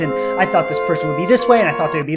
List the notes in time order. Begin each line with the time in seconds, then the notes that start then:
0.00 G#3 C4 C5 F5
0.68 A3 F4
1.36 A#3 A#4 C#5